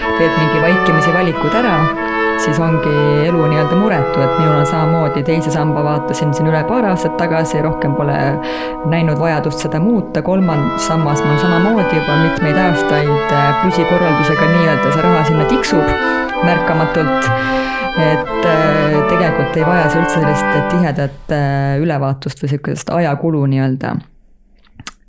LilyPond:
<<
  \new Staff \with { instrumentName = "oboe" } { \time 4/4 \tempo 4 = 92 cis''4 d''4 e''8 d''8 cis''4 | b'4 dis''4 e''2 | fis''1~ | fis''1 |
e''4 fis''4 g''4 fis''4 | e''4 fis''8 g''8 e''2 | fis''4 g''8 f''8 e''8 c''8 g''4 | e''4 d''8 c''8 b'8 c''8 b'4 | }
  \new Staff \with { instrumentName = "oboe" } { \time 4/4 a'2 b'4 a'4 | b'1~ | b'1~ | b'1~ |
b'4 cis''4 b'4 a'8 b'8 | cis''4 d''2 cis''8 b'8 | a'4 g'2. | c''8 b'8 a'8 g'8 fis'4 g'4 | }
  \new Staff \with { instrumentName = "saxophone" } { \time 4/4 e'4 fis'4 e'2~ | e'4 fis'4 gis'2 | dis'1~ | dis'1 |
e'2 d'8 e'8 fis'8 g'8 | a'2 b'4 a'8 g'8 | fis'8 e'8 d'4 c'4. d'8 | e'4 a4 d'2 | }
  \new Staff \with { instrumentName = "bassoon" } { \time 4/4 a4 fis4 gis4 a4 | gis8 a8 b4 e2 | b1~ | b1 |
gis4 a4 b8 cis'8 d'4 | a4 e8 d8 g4 a4 | d'8 c'8 b4 c'4. b8 | a8 g8 fis8 e8 d4 g4 | }
>>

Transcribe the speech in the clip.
teed mingi vaikimisi valikud ära siis ongi elu nii-öelda muretu, et minul on samamoodi, teise samba vaatasin siin üle paar aastat tagasi, rohkem pole näinud vajadust seda muuta, kolmas sammas mul samamoodi juba mitmeid aastaid äh, püsikorraldusega nii-öelda see raha sinna tiksub märkamatult. et äh, tegelikult ei vaja see üldse sellist tihedat äh, ülevaatust või sihukest ajakulu nii-öelda.